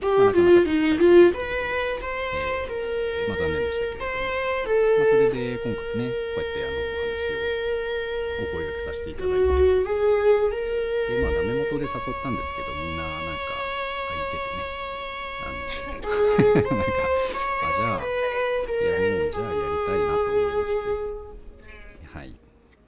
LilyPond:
\new Staff \with { instrumentName = "viola" } { \time 4/4 \tempo 4 = 90 g'8 f'8 dis'8 f'8 b'4 c''4 | ais'2 c''4 a'4 | ais'1~ | ais'4.~ ais'16 fis'4 gis'4 ais'16~ |
ais'4.~ ais'16 cis''2~ cis''16~ | cis''1 | gis'4 c''4 cis''4 b'4 | ais'4 gis'2. | }